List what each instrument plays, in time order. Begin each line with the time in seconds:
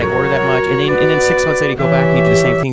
0.00 double bass F#3, viola F#4, horn A#4, trumpet C#5
0.86 double bass B3, horn B4, trumpet D5
1.78 double bass E3, viola G4, horn C#5, trumpet E5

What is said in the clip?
I order that much? And then, and then six months later, you go back and you do the same thing